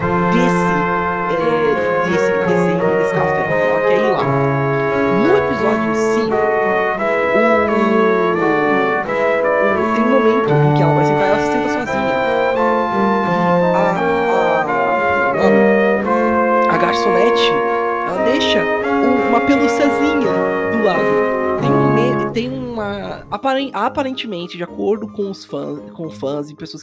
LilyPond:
<<
  \new Staff \with { instrumentName = "trumpet" } { \time 4/4 \tempo 4 = 86 c''2 cis''2 | dis''2 cis''2~ | cis''4 dis''4 e''4 cis''4 | d''4 e''8 d''8 cis''4 fis''4~ |
fis''4 g''4 a''2 | g''4 f''4 dis''4 c''4 | cis''2 dis''4 f''4~ | f''4 dis''2 cis''4 | }
  \new Staff \with { instrumentName = "horn" } { \time 4/4 a'2 ais'8 c''8 cis''4~ | cis''4 c''4 gis'2 | a'2 b'4 a'4~ | a'4 b'4 a'2~ |
a'4 c''4. ais'8 c''4 | ais'8 c''8 cis''2 c''4 | ais'2 gis'2 | ais'2 gis'8 fis'8 f'4 | }
  \new Staff \with { instrumentName = "trombone" } { \time 4/4 f'2. ais'8 gis'8 | ais'8 fis'8 dis'8 gis'16 fis'16 e'2~ | e'4 fis'4 e'2 | fis'4 e'2 d'4~ |
d'4 e'4 f'4. dis'8 | cis'8 dis'8 f'4 ais4 f'4~ | f'2 dis'4 cis'4~ | cis'2 c'4 gis4 | }
  \new Staff \with { instrumentName = "double bass" } { \time 4/4 f2 ais8 gis8 fis8 f8 | fis8 dis8 gis4 cis4 cis'8 b8 | a4 gis8 fis8 gis4 a4 | gis8 fis8 gis4 a4 d4 |
d'4 c'8 ais8 a8 g8 f4 | ais4. gis8 g4 a4 | ais2 c'4 cis'8 c'8 | ais8 gis8 fis4 gis4 cis4 | }
>>